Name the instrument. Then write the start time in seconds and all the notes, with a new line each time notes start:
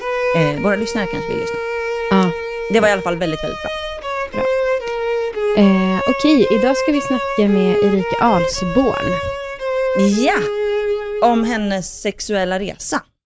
violin
0.00 B4
0.55 A#4
3.21 D#5
4.02 C#5
4.32 C5
4.80 A#4
5.34 G#4
5.60 C#5
6.40 C5
6.92 C#5
7.47 G#4
7.98 A#4
8.26 C5
8.53 C#5
9.58 C5
10.11 G#4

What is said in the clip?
eh, våra lyssnare kanske vill lyssna. Ja. Det var i alla fall väldigt, väldigt bra. Eh, Okej, idag ska vi snacka med Erika Alsborn. Ja! Om hennes sexuella resa.